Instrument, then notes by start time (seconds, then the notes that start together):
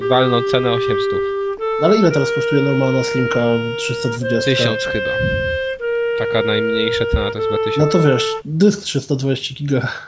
clarinet
0.00 G4
1.58 A4
2.09 A#4
4.21 C5
5.79 A#4
7.35 A4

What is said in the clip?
Walną cenę 800. No ale ile teraz kosztuje normalna Slimka 320? Tysiąc chyba. Taka najmniejsza cena to jest chyba 1000. No to wiesz, dysk 320 giga.